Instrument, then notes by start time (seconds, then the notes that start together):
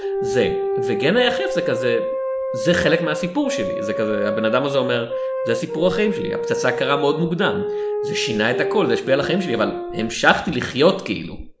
horn
0.00 G4
1.14 C5
3.40 C#5
5.08 C5
5.68 A#4
7.37 G#4
8.48 G4
9.04 F4